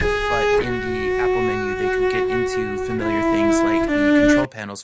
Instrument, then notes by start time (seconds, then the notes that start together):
cello
0.01 G#4
0.60 F#4
2.99 E4
3.87 D4